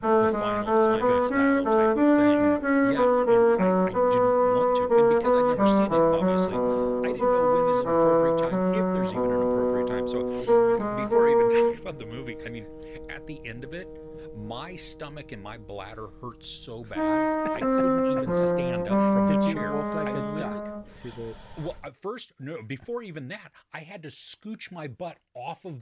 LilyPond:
\new Staff \with { instrumentName = "bassoon" } { \time 4/4 \tempo 4 = 92 a8 gis8 a8 b8 cis'8 a8 d'4 | cis'8 b8 ais8 fis8 b4. ais8 | b8 g8 e8 fis8 b,4 b4 | e4 fis4 b,2 |
ais8 gis8 ais4 dis2~ | dis1~ | dis2 dis'4 c'4 | f4 g4 gis2 | }